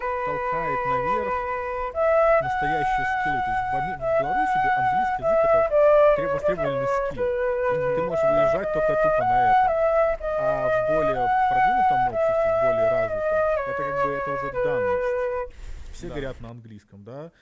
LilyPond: \new Staff \with { instrumentName = "flute" } { \time 4/4 \tempo 4 = 124 b'1 | e''4 fis''2.~ | fis''16 e''8 fis''2 e''4 d''16~ | d''8. cis''8 d''16 e''16 cis''4 b'4~ b'16~ |
b'8. e''4 dis''4~ dis''16 fis''4 | e''4 dis''2 fis''4~ | fis''4 e''2 dis''4 | cis''2 b'2 | }